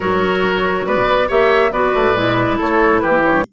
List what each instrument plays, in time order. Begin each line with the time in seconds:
0.00 bassoon F#3, clarinet F#4, oboe A#4, flute C#5
0.85 bassoon B3, oboe B4, flute D5
1.27 bassoon A#3, clarinet G4, oboe C#5, flute E5
1.71 bassoon B3, clarinet F#4, oboe B4, flute D5
1.94 bassoon A3
2.15 bassoon G#3, clarinet E4
2.57 bassoon A3, oboe A4, flute C#5
2.99 bassoon E3, oboe G4, flute B4
3.24 flute C#5